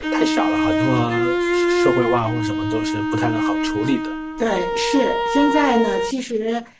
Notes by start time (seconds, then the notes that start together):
0.02 D#4
1.09 F4
2.25 D#4
4.46 A#4